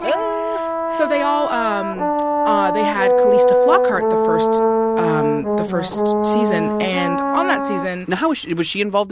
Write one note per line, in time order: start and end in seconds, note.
0.00 1.97 E4
1.98 2.96 D4
2.96 3.94 B3
3.96 5.42 A3
5.42 5.66 G#3
5.66 5.91 F#3
5.92 6.91 G#3
6.91 7.89 C#4